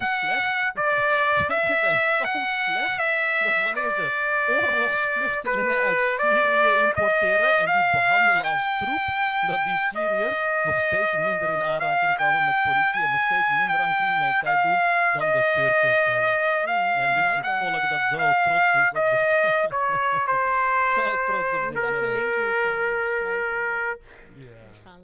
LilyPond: \new Staff \with { instrumentName = "trumpet" } { \time 4/4 \tempo 4 = 80 fis''4 d''4 e''4 fis''4 | e''4 d''2~ d''16 b'8.~ | b'16 d''4 dis''4 f''4 g''8.~ | g''4~ g''16 dis''2~ dis''8 f''16~ |
f''16 g''4 gis''4 g''4 f''8.~ | f''16 dis''2 f''4 fis''8.~ | fis''16 f''4 dis''4 cis''8. c''4~ | c''4 ais'2. | }